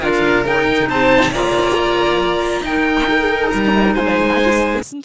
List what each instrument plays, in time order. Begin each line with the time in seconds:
0.00 cello D4, clarinet F4, violin A#4, oboe F5
0.46 clarinet D#4, cello D#4, oboe G5
0.89 cello C4, violin C5, oboe A5
1.30 cello A#3, clarinet F4, violin D5, oboe A#5
2.60 cello D#4, clarinet D#4, violin A#4, oboe G5
3.49 cello G3, oboe A#5
3.94 cello G#3, violin C5, oboe G#5